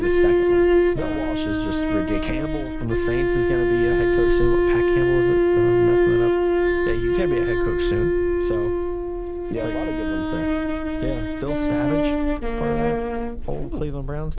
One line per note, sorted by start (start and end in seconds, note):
0.00 0.95 F4
0.95 2.86 D#4
2.89 9.55 F4
9.55 11.45 D#4
11.45 12.40 D4
12.40 13.35 A#3